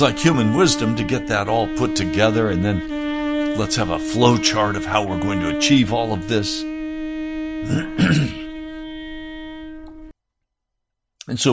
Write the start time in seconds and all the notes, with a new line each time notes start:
0.00 D4
1.45 D#4
2.89 D4
3.62 D#4
5.08 D4
5.81 D#4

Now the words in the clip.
like human wisdom to get that all put together and then let's have a flow chart of how we're going to achieve all of this. and so